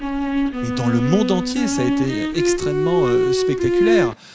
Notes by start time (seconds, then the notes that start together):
0.00 C#4
0.52 B3
1.55 C#4
2.08 D#4
2.34 F4
2.58 F#4
3.58 F4